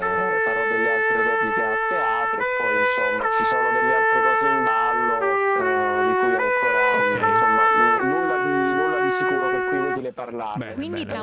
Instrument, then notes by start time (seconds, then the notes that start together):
trumpet
0.01 A4
2.39 B4
3.22 A4
5.21 G4
5.60 F#4
6.38 B4
7.21 A4
7.99 F#4